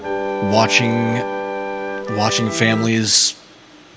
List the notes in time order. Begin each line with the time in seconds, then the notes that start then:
0.00 G3 D4 B4 G5
2.05 G4 D5
2.45 E3 E5
2.67 A#4